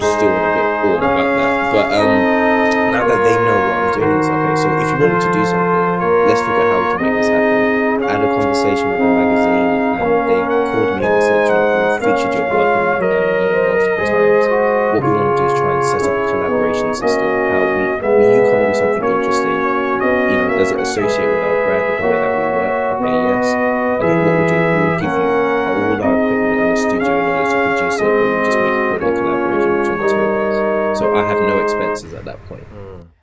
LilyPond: <<
  \new Staff \with { instrumentName = "trumpet" } { \time 4/4 \tempo 4 = 60 c''4 f''4 dis''4 cis''4 | c''2 cis''4 dis''4 | f''2~ f''8 fis''8 gis''8 fis''8 | f''4 dis''2 cis''4~ |
cis''4 dis''4 e''4 cis''4 | dis''8 e''16 fis''16 e''2 dis''4 | e''4 fis''4 dis''4 f''4 | dis''4 cis''2 c''4 | }
  \new Staff \with { instrumentName = "horn" } { \time 4/4 gis'2 a'4 ais'4~ | ais'4 a'4 ais'4 gis'4~ | gis'2 ais'4 c''4 | cis''4. c''16 ais'16 c''4 gis'4~ |
gis'4 fis'4 gis'4 fis'4~ | fis'4 b'4 cis''4 b'4~ | b'4 ais'4 gis'2~ | gis'8 fis'8 f'4 ais'4 gis'4 | }
  \new Staff \with { instrumentName = "trombone" } { \time 4/4 dis'4 cis'4 dis'4 f'4 | fis'4 f'2 dis'4 | cis'4 dis'4 cis'4 dis'4 | cis'8 f'8 ais'4 gis'8 fis'8 f'4 |
e'8 dis'8 cis'4 b4 cis'4~ | cis'4 gis'4 fis'2 | gis'4 cis'4 dis'4 cis'4 | c'4 cis'4 dis'2 | }
  \new Staff \with { instrumentName = "tuba" } { \time 4/4 gis4 cis'4 c'4 ais4 | dis4 f4 ais4 c'4 | cis'4 c'4 ais4 gis4 | ais8 gis8 fis4 gis4 cis4 |
cis'8 b8 ais4 gis4 ais4 | b8 ais8 gis4 ais4 b4 | e4 ais4 c'4 cis'4 | gis4 ais8 gis8 g4 gis4 | }
>>